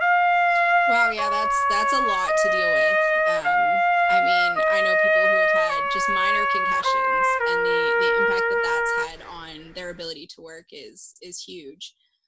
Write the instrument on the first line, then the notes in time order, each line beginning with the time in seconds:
trumpet
0.00 F5
1.17 C#5
2.26 D#5
3.44 F5
4.55 D#5
5.69 C#5
6.83 C5
7.39 A#4